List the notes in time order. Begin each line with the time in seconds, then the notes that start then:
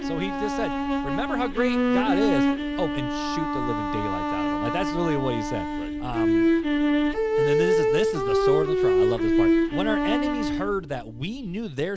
0.00 C#4
1.56 B3
2.05 C#4
2.57 D4
6.14 E4
6.63 D4
7.13 A4
8.14 G4
8.65 F#4
9.18 E4
9.70 D4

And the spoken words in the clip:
So he just said, Remember how great God is. Oh, and shoot the living daylights out of them. Like that's really what he said. Right. Um, and then this is this is the sword in the trowel. I love this part. When our enemies heard that we knew their